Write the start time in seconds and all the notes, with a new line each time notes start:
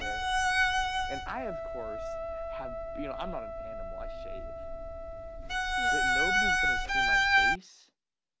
0.00 F#5
1.35 E5
5.49 F#5
6.88 G5